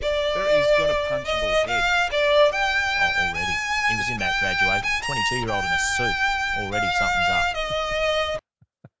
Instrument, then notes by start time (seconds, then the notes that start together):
violin
0.02 D5
1.24 D#5
1.67 F5
2.11 D5
2.52 G5
3.34 G#5
4.19 G5
4.83 G#5
5.02 A#5
5.47 G5
6.71 F5
7.54 D#5